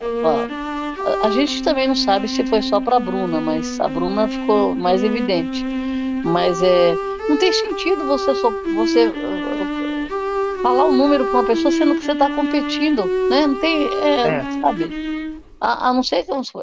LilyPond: \new Staff \with { instrumentName = "viola" } { \time 4/4 \tempo 4 = 125 ais4 d'4 g'4 c'4~ | c'2 b2 | c'2 b4 c'4~ | c'4 g'2 a'4 |
g'2 e'4 d'4~ | d'4 g'4 fis'4 g'4 | e'4 d'2 fis'4 | g'2 cis'8 d'16 e'16 dis'4 | }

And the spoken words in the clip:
a, a gente também não sabe se foi só para a Bruna, mas a Bruna ficou mais evidente. Mas é, não tem sentido você, você uh, falar o um número para uma pessoa sendo que você está competindo, né? Não tem, é, é. sabe? A, a, não ser que